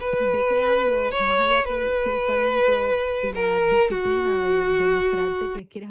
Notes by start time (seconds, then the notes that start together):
0.00 B4
1.11 C#5
1.65 B4
3.35 A#4
3.90 F#4